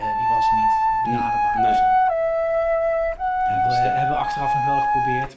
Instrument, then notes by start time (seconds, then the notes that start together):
flute
0.00 A5
1.05 G#5
1.56 F#5
2.09 E5
3.17 F#5
4.20 G#5